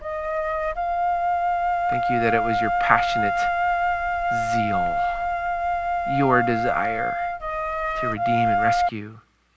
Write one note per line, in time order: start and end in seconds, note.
0.00 0.74 D#5
0.74 7.40 F5
7.40 8.14 D#5
8.16 8.89 F5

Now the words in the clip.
thank you that it was your passionate zeal, your desire to redeem and rescue.